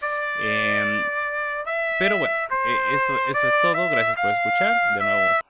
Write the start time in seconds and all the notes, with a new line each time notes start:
0.01 D5
1.65 E5
2.50 C5
3.33 D5
3.74 E5
4.16 F5
4.99 E5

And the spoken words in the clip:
Em, pero bueno, e, eso, eso es todo, gracias por escuchar. De nuevo,